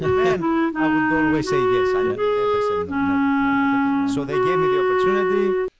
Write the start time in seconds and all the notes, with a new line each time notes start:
0.00 F#4
0.38 E4
0.71 D#4
1.43 F#4
2.14 G#4
2.87 C#4
4.29 F#4